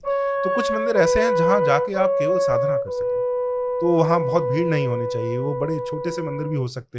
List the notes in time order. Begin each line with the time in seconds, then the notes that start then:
0.03 C#5
0.94 B4
1.92 C#5
2.86 B4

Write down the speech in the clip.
तो कुछ मंदिर ऐसे हैं जहाँ जाके आप केवल साधना कर सकें। तो वहाँ बहुत भीड़ नहीं होनी चाहिए। वो बड़े छोटे से मंदिर भी हो सकते